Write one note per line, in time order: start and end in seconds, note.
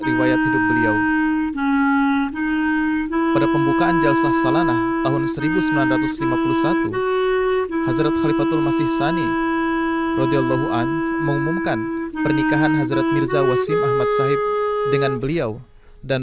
0.00 1.53 D#4
1.53 2.30 C#4
2.32 3.08 D#4
3.08 5.36 E4
5.36 6.13 D#4
6.18 6.90 E4
6.90 7.67 F#4
7.68 12.10 E4
12.13 12.88 D#4
12.88 13.26 E4
13.26 13.65 F#4
13.66 15.20 G#4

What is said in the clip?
riwayat hidup beliau. Pada pembukaan Jalsah Salanah tahun 1951, Hazrat Khalifatul Masih Sani radhiyallahu an mengumumkan pernikahan Hazrat Mirza Wasim Ahmad Sahib dengan beliau dan